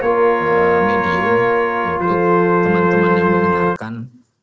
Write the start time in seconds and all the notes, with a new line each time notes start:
0.00 A#3 F4 A#4 C#5
1.99 F3 A4 C5